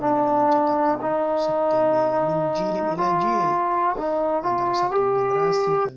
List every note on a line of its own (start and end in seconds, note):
0.00 0.98 D4
1.01 2.97 D#4
2.97 3.96 F4
3.97 4.43 D#4
4.43 4.91 F4
4.91 5.89 G4